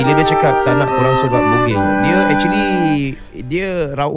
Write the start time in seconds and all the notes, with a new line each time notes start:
0.00 D#4 G4 A#4 G5
0.24 A4
0.43 A#4
0.65 D4 A5
0.87 C4 D#5
1.28 D4 F#4 D5
1.69 G3 D4 B4 G5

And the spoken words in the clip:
Bila dia cakap tak nak korang solat bogil dia actually dia raut